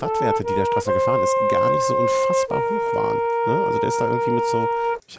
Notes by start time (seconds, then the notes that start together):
0.00 A4
0.42 A#4
0.84 C5
2.47 A#4